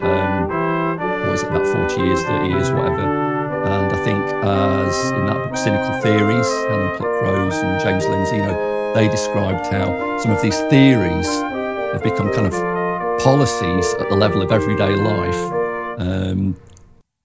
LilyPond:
<<
  \new Staff \with { instrumentName = "trumpet" } { \time 4/4 \tempo 4 = 120 b'4 c''4 d''4 b'4 | c''4 b'8 a'4. d''4~ | d''4 dis''2 g''4 | f''4 dis''4 d''4 g''4 |
ais''4 gis''2 f''4~ | f''4 g''2. | f''8 dis''8 d''8 dis''8 d''2~ | d''4 c''2 d''4 | }
  \new Staff \with { instrumentName = "horn" } { \time 4/4 g'2 a'4 g'4~ | g'8 fis'8 g'4 fis'4 g'4~ | g'2. c''4~ | c''2 ais'2~ |
ais'4 c''2 ais'4~ | ais'2. dis''8 d''8 | c''8 ais'8 a'4 ais'2~ | ais'2 a'4 ais'4 | }
  \new Staff \with { instrumentName = "trombone" } { \time 4/4 d'4 e'4 d'2 | c'8 d'8 e'4 d'2~ | d'4 c'2 dis'4 | c'2 f'4 dis'4~ |
dis'2. d'8 dis'8 | f'8 d'8 dis'4. f'8 g'4 | c'4 f'2. | g'2 f'2 | }
  \new Staff \with { instrumentName = "tuba" } { \time 4/4 g4 e4 fis4 g8 b8 | e8 d8 c4 d4 b4~ | b4 c'4 c4 c'4 | a2 ais4 dis4 |
g4 gis2 ais8 c'8 | d'8 ais8 dis'4. d'8 c'8 ais8 | a8 g8 f4 ais4. a8 | g8 f8 dis4 f4 ais4 | }
>>